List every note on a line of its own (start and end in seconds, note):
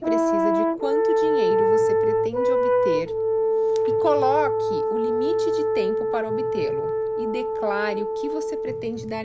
0.01 0.78 E4
0.79 2.33 A4
2.33 3.06 B4
3.06 9.21 A4